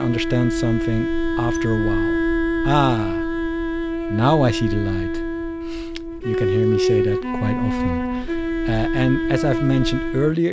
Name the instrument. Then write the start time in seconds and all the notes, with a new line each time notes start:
viola
0.00 E4
6.22 F#4
7.21 B3
8.27 E4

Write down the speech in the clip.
understand something after a while. Ah, now I see the light. You can hear me say that quite often. Uh, and as I've mentioned earlier